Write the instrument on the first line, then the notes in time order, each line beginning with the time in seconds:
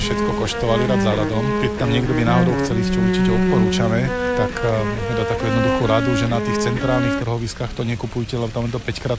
cello
0.01 G#3
0.47 A#3
0.66 G#3
0.88 G3
1.16 D#3
1.32 G#3
1.81 C#3
2.05 D#3
2.26 F3
2.49 C#3
2.69 F#3
4.06 B3
4.52 A#3
4.75 G#3
4.97 A#3
5.40 C4
5.83 C#4
6.31 G#3
6.79 C#4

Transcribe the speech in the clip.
všetko koštovali rad za radom. Keď tam niekto by náhodou chcel ísť, čo určite odporúčame, tak uh, môžeme dať takú jednoduchú radu, že na tých centrálnych trhoviskách to nekupujte, lebo tam je to 5 krát